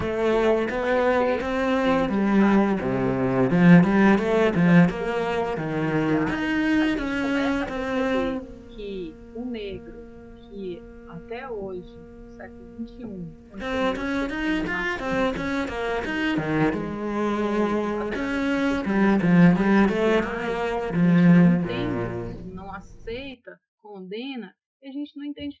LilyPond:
\new Staff \with { instrumentName = "cello" } { \time 4/4 \tempo 4 = 86 a4 b4 c'4 g4 | c4 f8 g8 a8 f8 ais4 | dis4 dis'4 cis'4 c'4 | ais1~ |
ais2.~ ais8 c'8 | cis'8 dis'8 f'8 c'8 cis'8 ais8 dis'8 dis8 | gis2 cis'4 g8 f8 | g8 a8 ais4 f4 ais,4 | }